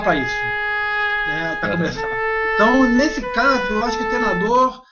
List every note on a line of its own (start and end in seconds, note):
0.00 1.94 G#4
1.95 3.22 A4
3.22 3.85 B4
3.85 4.49 A4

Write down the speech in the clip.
para isso. Está né, uhum. começando. Então, nesse caso, eu acho que o treinador.